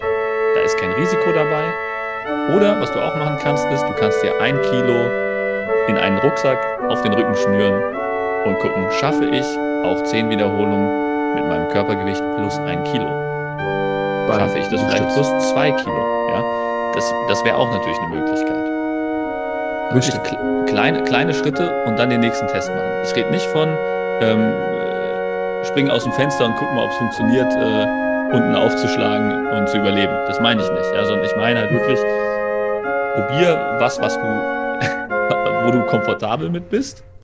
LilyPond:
<<
  \new Staff \with { instrumentName = "trumpet" } { \time 4/4 \tempo 4 = 53 e''2 fis''2 | e''2 d''4 e''4 | fis''1 | g''2 ais''2 |
fis''2. f''4 | fis''2. gis''4~ | gis''4 fis''4 f''4 dis''4~ | dis''4 f''4 fis''4 f''4 | }
  \new Staff \with { instrumentName = "horn" } { \time 4/4 cis''2 d''2~ | d''4 cis''4 b'4 a'4~ | a'1 | b'4 c''4 d''2 |
ais'2 gis'4 cis''4~ | cis''1 | dis''2 cis''2 | c''4 cis''2 c''4 | }
  \new Staff \with { instrumentName = "trombone" } { \time 4/4 a'2. d'8 b'8~ | b'4 a'4 fis'8 g'8 fis'8 e'8 | d'1~ | d'4 dis'4 f'2 |
dis'2. gis'4 | ais'2. f'4 | dis'4 gis'2 ais'4 | gis'2 cis'4 f'4 | }
  \new Staff \with { instrumentName = "tuba" } { \time 4/4 a2 d'8 cis'8 b8 a8 | g4 a4 b4 cis'4 | d'2. d4 | g4 c'4 ais2 |
dis'4 cis'4 c'4 cis'4 | fis2. cis'4 | c'2 cis'4 fis4 | gis4 cis'4 ais4 gis4 | }
>>